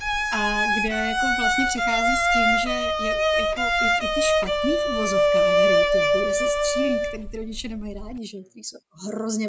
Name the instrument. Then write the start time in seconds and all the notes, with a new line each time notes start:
violin
0.00 G#5
0.90 F#5
1.77 F5
2.65 D#5
3.56 F5
4.00 D#5
4.47 D5